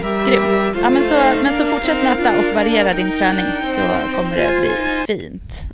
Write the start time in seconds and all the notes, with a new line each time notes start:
0.00 G3 G4 A#4 E5
0.73 A3 F4 C5 F5
1.10 D#4
1.43 A#3 D4
1.49 A#4
1.82 C4 D#4
2.16 D4 F4
2.53 A#3 D4
2.91 D#4 G5
3.28 D4
3.62 C4 C5
4.34 F4 G#5
4.71 D#4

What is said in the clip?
grymt. Ja, men, så, men så fortsätt nöta och variera din träning så kommer det bli fint.